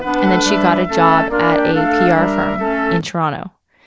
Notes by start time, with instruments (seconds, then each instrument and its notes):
0.00 bassoon B3, clarinet D4, oboe B4, flute F#5
0.25 bassoon A3
0.43 bassoon G3, flute E5
0.88 bassoon A3, clarinet C#4, oboe A4
1.28 bassoon A#3, clarinet D4, oboe F4, flute D5
1.55 oboe G4
1.71 bassoon A3, oboe A4, flute F5
2.14 bassoon G3, oboe A#4, flute E5
2.58 bassoon A3, clarinet C#4, oboe A4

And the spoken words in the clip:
and then she got a job at a PR firm in Toronto,